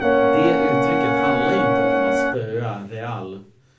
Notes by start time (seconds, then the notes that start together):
0.00 A#3 C#4 C#5 F#5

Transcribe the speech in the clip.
det uttrycket handlar inte om att spöa Real